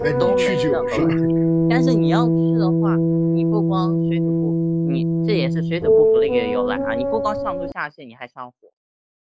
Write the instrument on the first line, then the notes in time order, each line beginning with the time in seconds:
tuba
0.00 B3
0.96 E3
5.82 A3
6.27 B3
6.74 C#4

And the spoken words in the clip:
都没任何问题。但是你要去的话，你不光水土不，你这也是水土不服的一个由来啊！你不光上吐下泻，你还上火。